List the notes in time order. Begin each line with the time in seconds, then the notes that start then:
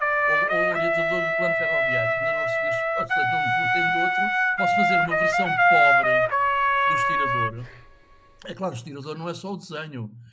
0.00 D5
0.48 D#5
0.74 E5
3.09 F#5
4.57 F5
5.10 D#5
5.32 F5
5.45 F#5
5.58 F5
6.03 D#5
6.30 C#5